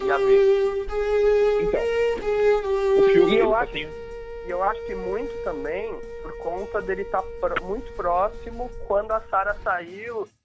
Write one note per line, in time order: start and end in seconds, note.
0.00 0.88 G4
0.88 1.75 G#4
1.75 2.19 A#4
2.21 2.64 G#4
2.64 3.51 G4
3.51 9.64 A#4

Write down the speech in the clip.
E a Vi. Então. O Fiuk, e eu acho, E eu acho que muito também por conta dele estar tá muito próximo quando a Sara saiu